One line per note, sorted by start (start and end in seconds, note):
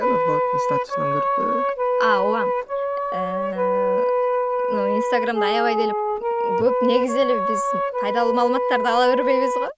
0.00 0.86 B4
0.88 1.76 C#5
1.76 2.64 B4
2.66 3.54 C#5
3.54 5.31 B4
5.31 6.19 G#4
6.19 6.63 A#4
6.63 7.05 B4
7.05 7.91 C#5
7.91 9.68 B4